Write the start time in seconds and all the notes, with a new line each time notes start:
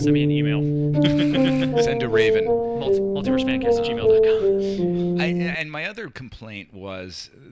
0.00 D3
0.94 D4
1.34 C4
1.72 A#3
2.10 A3
2.45 A#3
2.84 G3
3.26 C4
3.63 A#3
4.01 A3
4.40 G3
4.77 F3